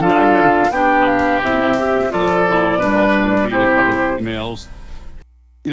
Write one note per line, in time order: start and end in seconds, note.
0.00 0.69 D4
0.00 0.72 F4
0.00 0.70 A4
0.00 0.71 F5
0.69 1.39 B3
0.69 1.42 D4
0.69 2.12 G4
0.69 1.05 G5
1.05 1.40 F5
1.42 2.12 C4
1.42 1.78 E4
1.42 2.11 E5
1.78 2.09 G4
2.09 2.82 F3
2.09 2.44 F4
2.09 2.78 A4
2.09 3.51 D5
2.48 2.78 E4
2.78 3.50 G3
2.78 3.48 D4
2.78 3.48 B4
3.49 4.20 C3
3.49 4.19 E4
3.49 4.20 G4
3.49 4.22 C5